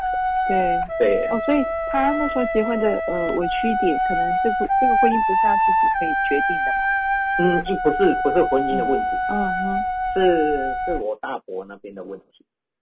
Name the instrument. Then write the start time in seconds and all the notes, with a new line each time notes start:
flute
0.00 F#5
0.88 E5
3.39 F#5
4.67 G5
5.10 A5
5.94 G5
7.63 F#5